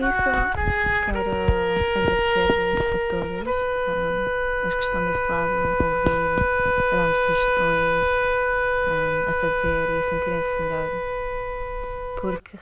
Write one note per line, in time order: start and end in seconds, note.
0.00 0.55 F#4
0.55 1.13 G#4
1.14 3.45 A#4
3.45 12.39 B4